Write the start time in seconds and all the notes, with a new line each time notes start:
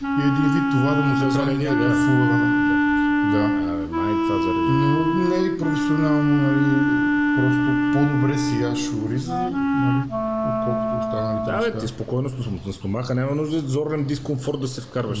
0.00 C#4
1.64 D4
3.89 E4
5.58 D4
9.23 B3
9.49 C#4
10.08 A3